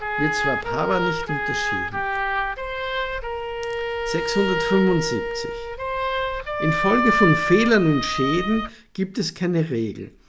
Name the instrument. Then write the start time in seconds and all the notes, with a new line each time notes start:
oboe
0.00 G#4
0.64 A#4
1.27 G#4
1.91 G4
2.57 C5
3.22 A#4
5.78 C5
6.45 D5
7.72 D#5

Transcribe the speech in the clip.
wird Swabhava nicht unterschieden. 675. Infolge von Fehlern und Schäden gibt es keine Regel